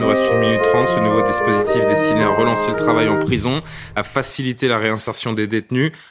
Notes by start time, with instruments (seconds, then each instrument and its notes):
0.00 tuba C4, trombone G4, horn C5, trumpet D#5
0.26 tuba A#3
0.57 tuba A3, trombone F4
0.86 tuba F3
1.09 tuba A#3, trumpet D5
1.36 tuba G#3, horn A#4
1.54 horn G#4
1.64 tuba G3, trombone D#4, horn A#4, trumpet D#5
1.91 tuba D#3
2.18 tuba G#3, horn G#4, trumpet C5
2.73 tuba D#3, trumpet A#4
3.03 horn G4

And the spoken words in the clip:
nous reste une minute trente. Ce nouveau dispositif destiné à relancer le travail en prison, à faciliter la réinsertion des détenus.